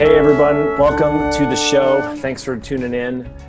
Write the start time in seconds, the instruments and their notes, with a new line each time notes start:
0.00 tuba A3, trombone C#4, horn A4, trumpet E5
0.86 tuba D4, trombone D4, trumpet F#5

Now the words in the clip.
Hey everyone, welcome to the show. Thanks for tuning in.